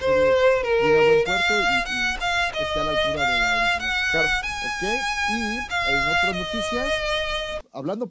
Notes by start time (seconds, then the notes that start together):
0.00 C5
0.63 A#4
1.25 F5
1.85 F#5
2.20 F5
2.53 D#5
3.16 F5
3.79 F#5
4.42 G#5
5.69 F5
6.32 D#5